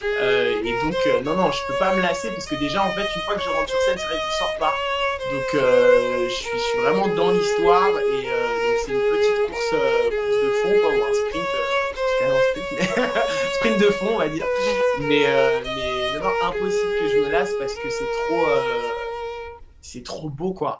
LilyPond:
\new Staff \with { instrumentName = "violin" } { \time 4/4 \tempo 4 = 98 gis'4 ais'8 c''8 cis''2 | dis''4. cis''8 c''8 dis''4 cis''8~ | cis''8 c''2 ais'4 gis'8~ | gis'4. ais'4 gis'4 ais'8~ |
ais'8 gis'2 cis''4 c''8~ | c''8 cis''2. b'8~ | b'8 ais'4 dis''4 ais'8 gis'4~ | gis'4 ais'2. | }